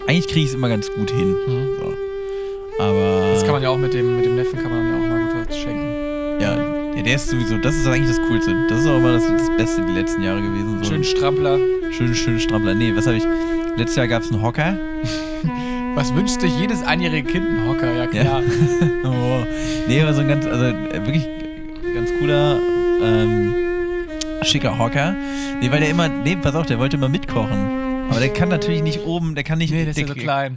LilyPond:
\new Staff \with { instrumentName = "viola" } { \time 4/4 \tempo 4 = 66 g'2. a'4 | fis'4 e'4 d'2 | e'1 | fis'4 e'2. |
dis'4 b2 e'4 | f'4 dis'2. | f'2~ f'8 dis'8 cis'4~ | cis'2 c'4 gis4 | }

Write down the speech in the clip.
Eigentlich kriege ich es immer ganz gut hin. Hm. So. Aber. Das kann man ja auch mit dem, mit dem Neffen kann man dann ja auch mal gut was schenken. ja, ja, der ist sowieso. Das ist eigentlich das Coolste. Das ist auch immer das, das Beste die letzten Jahre gewesen. So. Schön Strampler. schön, schön Strampler. Nee, was habe ich? Letztes Jahr gab es einen Hocker. Was wünscht sich jedes einjährige Kind? Ein Hocker, ja klar. Oh. Nee, aber so ein ganz, also äh, wirklich ganz cooler, ähm, schicker Hocker. Nee, weil der immer, nee, pass auf, der wollte immer mitkochen. Aber der kann natürlich nicht oben, der kann nicht. Nee, der ist ja so klein.